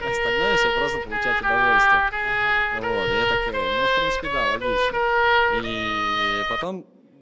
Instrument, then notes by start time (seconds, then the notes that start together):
oboe
0.00 A#4
1.10 G#4
1.42 G4
2.11 G#4
2.82 A#4
3.53 C5
4.23 C#5
4.60 B4
4.92 A#4
5.63 D#5